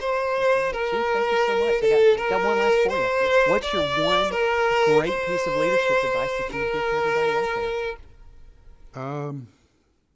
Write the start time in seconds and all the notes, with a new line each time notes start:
0.00 C5
0.72 A#4
1.81 A4
2.17 A#4
2.88 C5
3.61 D5
4.31 A#4
5.05 C5
6.52 A#4